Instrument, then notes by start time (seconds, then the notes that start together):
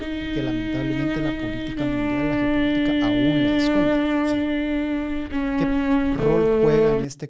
viola
0.00 D#4
1.76 D4
5.31 C#4
6.18 A3